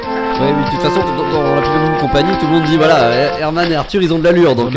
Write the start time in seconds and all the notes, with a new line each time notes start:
0.00 A3 C4 C5 A5
0.37 G3 A#4
0.72 F3 F4 C5
1.05 A4
1.37 A#3 D5 G5
2.05 C4 E4 C5
2.73 F3 A4 F5